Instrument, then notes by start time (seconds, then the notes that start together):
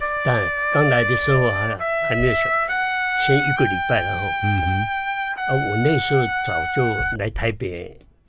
trumpet
0.00 D5
1.79 E5
2.68 F#5
3.57 G5
5.36 F#5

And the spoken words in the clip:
但刚来的时候还还没有想。先一个礼拜，然后，嗯哼，啊，我那时候早就来台北